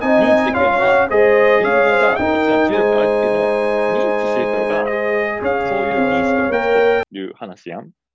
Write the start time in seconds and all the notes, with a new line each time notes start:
0.00 C4 D#4 D#5 G#5
0.53 C#4 F4 C#5 F5
0.80 F#4
1.08 G#3 G#4 C5 D#5
1.62 C#4 C#5 F5
1.89 C5
2.15 D#4 A#4 G5
2.69 G#3 C5 G#5
4.85 G#4 D#5
5.41 C#4 C#5 F5
5.95 C4
6.49 A#3 A#4 G5